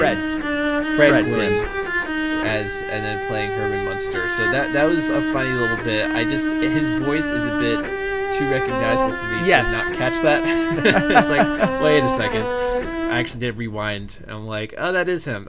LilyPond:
\new Staff \with { instrumentName = "cello" } { \time 4/4 \tempo 4 = 145 dis'4 d'4 dis'4 gis'4 | g'8 f'8 dis'4 g'2~ | g'2 f'4 dis'4~ | dis'4 f'4 dis'2~ |
dis'4 d'2 g'4~ | g'4 c'4 f'2 | e'2 d'2 | c'4. b16 a16 b4 e'4 | }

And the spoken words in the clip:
Fred. Fred, Fred Gwynne. Gwynne. As and then playing Herman Munster. So that that was a funny little bit. I just his voice is a bit too recognizable for me Yes. to not catch that. it's like, wait a second. I actually did rewind. I'm like, oh, that is him.